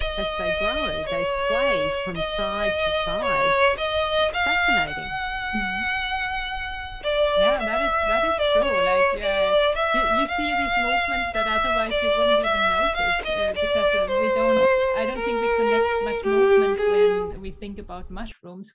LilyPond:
\new Staff \with { instrumentName = "violin" } { \time 4/4 \tempo 4 = 111 dis''2 cis''2 | dis''2 cis''4 dis''4 | f''4 fis''2.~ | fis''4 d''4 e''4. d''8 |
cis''4 d''4 e''4 f''4~ | f''4 e''4 d''4 e''4 | f''8 dis''8 d''4 c''2 | ais'2 g'4 gis'4 | }